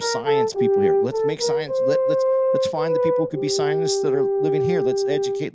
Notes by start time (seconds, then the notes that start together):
0.00 A#4
0.25 A4
0.55 G4
1.11 A4
1.38 A#4
1.66 C5
2.75 B4
3.33 G4